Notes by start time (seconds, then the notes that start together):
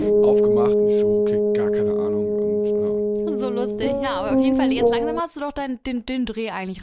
0.00 G#3
3.81 C#4
4.28 C4
4.78 A#3